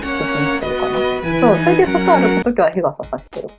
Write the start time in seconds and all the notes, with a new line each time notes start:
0.00 A#3 C#4 C#5 F#5
0.60 B3 F#4 B4 D#5
1.22 E3 E4 G#5
1.52 D#4
1.82 F#3 C#4 A#4 F#5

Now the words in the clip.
通勤してるかな。そう、それで外歩くときは日傘さしてる。